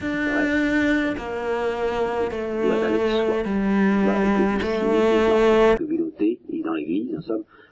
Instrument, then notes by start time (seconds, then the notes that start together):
cello
0.00 D4
1.17 A#3
2.31 A3
3.45 G3
4.62 A3